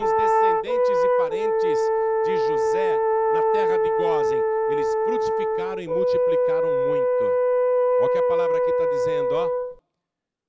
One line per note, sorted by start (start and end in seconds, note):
0.00 0.65 A4
0.67 1.29 B4
1.29 5.86 A4
5.87 9.78 B4